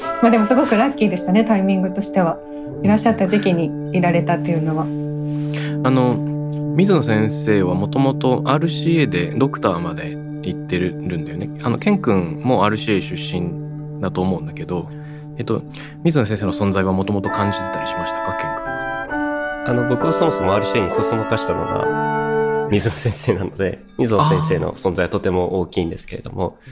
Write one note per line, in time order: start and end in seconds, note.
0.00 0.90 C#4
0.00 0.89 E4
0.00 19.98 A4
0.00 0.93 E5
0.89 17.25 D4
0.89 2.71 D4
0.89 17.24 F#5
2.72 16.35 D3
16.38 17.28 D4
17.24 19.10 C#4
17.24 19.08 E4
17.24 18.60 A5
18.65 19.08 G5
19.08 20.90 D4
19.08 20.00 D4
19.08 19.99 F#5
19.98 20.89 G3
19.98 20.89 B4
19.98 21.80 E5
20.89 21.80 A3
20.89 21.82 C#4
20.89 22.74 A4
21.80 22.72 D3
21.80 22.73 A3
21.80 22.71 F#5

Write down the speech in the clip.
まあでもすごくラッキーでしたねタイミングとしてはいらっしゃった時期にいられたっていうのは。あの 水野先生はもともと RCA でドクターまで行ってるんだよね。あのケン君も RCA 出身 だと思うんだけど、えっと水野先生の存在はもともと感じてたりしましたか、ケン君は？あの僕はそもそも RCA にそそのかしたのが 水野先生なので水野先生の存在はとても大きいんですけれども、